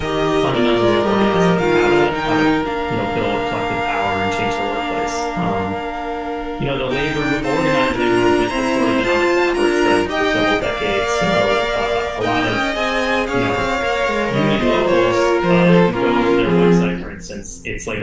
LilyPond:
<<
  \new Staff \with { instrumentName = "violin" } { \time 4/4 \tempo 4 = 113 dis''4 d''4 dis''4 f''4 | g''4 f''2.~ | f''1~ | f''4 g''4 a''4 ais''4~ |
ais''4 a''4 ais''4 g''4 | f''2. g''4 | gis''4 f''2 dis''4 | cis''4 c''4 ais'4 gis'4 | }
  \new Staff \with { instrumentName = "violin" } { \time 4/4 ais'1~ | ais'1~ | ais'1~ | ais'2 c''4 ais'4 |
c''2 ais'4 dis''4 | d''2. dis''4~ | dis''4 cis''2~ cis''8 c''8~ | c''8 ais'4 a'8 f'2 | }
  \new Staff \with { instrumentName = "viola" } { \time 4/4 g'4 f'4 g'4 f'4 | dis'4 d'2.~ | d'1~ | d'4 dis'2 f'4 |
c'4 f'2 g'8 gis'8 | ais'1 | gis'2 ais'4. f'8~ | f'2 cis'4 c'4 | }
  \new Staff \with { instrumentName = "cello" } { \time 4/4 dis4 ais8 gis8 g8 f8 dis8 d8 | dis4 ais2.~ | ais1~ | ais4 dis'8 d'8 c'4 d'4 |
e'4 f'4 d'4 dis'4 | ais2. dis'8 cis'8 | c'4 cis'8 c'8 ais8 gis8 g8 a8 | ais4 f4 ais4 f4 | }
>>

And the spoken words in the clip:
fundamentals of organizing and how to how to you know, build collective power and change their workplace. Um, you know, the labor, organized labor movement has sort of been on a downward trend for several decades. So, uh, a lot of, you know, union locals, uh, if you go to their website, for instance, it's like a